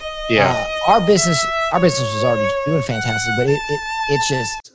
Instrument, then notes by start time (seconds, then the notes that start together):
violin
0.00 D#5
1.16 E5
1.74 C#5
2.90 F#5
3.46 A5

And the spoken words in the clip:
yeah, uh, our business our business was already doing fantastic, but it it it just